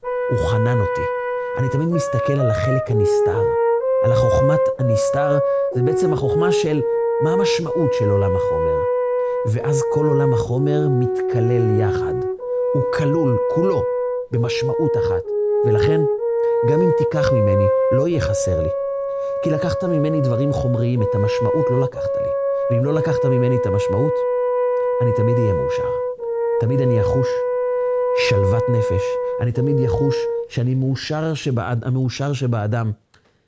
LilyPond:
\new Staff \with { instrumentName = "horn" } { \time 4/4 \tempo 4 = 63 b'2 cis''8 dis''8 gis'8 ais'8 | c''4 cis''4 fis'8 gis'8 ais'4 | b'2 ais'4 fis'4~ | fis'4 b'2 ais'4 |
gis'4 ais'4 c''4 cis''4~ | cis''2 b'4 cis''4 | b'2.~ b'8 ais'8 | b'2. ais'4 | }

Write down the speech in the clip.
הוא חנן אותי. אני תמיד מסתכל על החלק הנסתר, על החוכמת הנסתר, זה בעצם החוכמה של מה המשמעות של עולם החומר. ואז כל עולם החומר מתכלל יחד. הוא כלול, כולו, במשמעות אחת. ולכן, גם אם תיקח ממני, לא יהיה חסר לי. כי לקחת ממני דברים חומריים, את המשמעות לא לקחת לי. ואם לא לקחת ממני את המשמעות, אני תמיד אהיה מאושר. תמיד אני אחוש שלוות נפש. אני תמיד יחוש שאני מאושר שבאד, המאושר שבאדם.